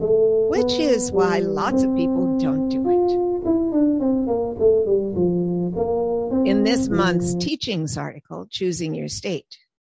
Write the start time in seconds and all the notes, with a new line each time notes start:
0.00 A3
0.54 B3
1.12 G3
1.70 C4
2.84 F4
3.45 E4
3.72 D4
3.99 C4
4.27 A#3
4.59 A3
4.85 G3
5.15 F3
5.75 A#3
6.30 C4
6.90 F3